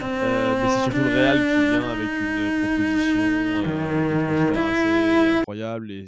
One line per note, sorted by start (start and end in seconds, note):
0.00 0.91 C4
0.91 1.81 D4
1.81 3.63 D#4
3.65 4.54 D#3
4.54 5.44 E4